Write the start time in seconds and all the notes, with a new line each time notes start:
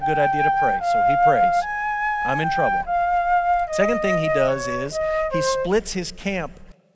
0.00 G5
0.80 F5
1.61 G#5
2.42 G5
2.86 F5
3.67 D#5
4.47 C#5
4.91 D#5
5.30 C5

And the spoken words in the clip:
good idea to pray. So, he prays, I'm in trouble. Second thing he does is he splits his camp